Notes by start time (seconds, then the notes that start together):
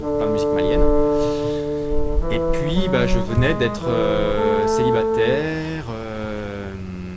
0.00 D3
2.19 E3
2.74 F#3
3.26 G#3
3.79 E3
4.34 A3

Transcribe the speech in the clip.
plein de musique malienne. Et puis, bah, je venais d'être euh, célibataire. Euh,